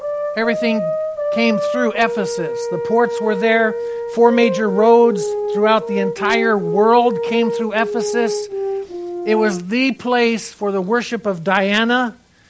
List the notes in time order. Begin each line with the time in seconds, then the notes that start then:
0.00 D5
0.41 D#5
1.16 D5
1.93 A#4
4.26 C5
4.64 A#4
5.00 G#4
5.78 A#4
6.16 G4
6.56 G#4
6.93 A#4
7.72 G#4
8.48 G4
8.88 F4